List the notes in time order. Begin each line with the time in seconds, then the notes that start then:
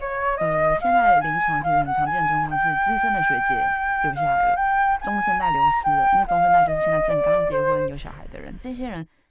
0.00 C#5
0.37 D#5
0.80 F5
1.20 G#5
1.63 F5
1.85 F#5
2.06 G#5
2.50 G5
4.15 F5
4.56 G5
5.01 G#5
5.40 A#5
5.83 G5
6.27 F5
6.67 D#5
7.09 D5
7.51 C5